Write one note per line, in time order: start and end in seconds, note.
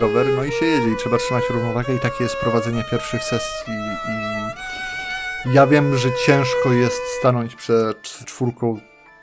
0.00 0.43 G#4
0.47 0.88 A#4
0.88 1.79 B4
1.82 2.73 C#5
2.73 3.64 D#5
3.65 4.55 E5
4.55 5.45 F#5
5.45 7.27 B4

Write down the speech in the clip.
rower, no i się jedzie i trzeba trzymać równowagę i takie jest prowadzenie pierwszych sesji i ja wiem, że ciężko jest stanąć przed czwórką